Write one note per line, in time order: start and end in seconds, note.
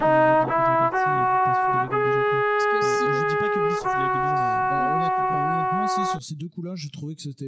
0.00 0.47 D#4
0.48 0.92 E4
0.92 1.87 F#4
1.91 3.81 G#4
3.84 6.19 F#4